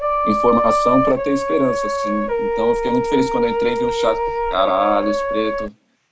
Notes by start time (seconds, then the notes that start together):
0.00 D5
1.15 C#5
2.28 A#4
4.55 C#5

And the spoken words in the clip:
informação para ter esperança, assim. Então eu fiquei muito feliz quando eu entrei vi um chat. Caralho, os preto